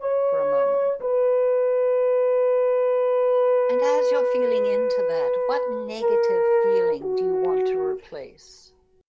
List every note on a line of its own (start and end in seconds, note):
0.00 1.00 C#5
1.00 6.00 B4
6.00 7.00 A#4
7.00 8.00 F#4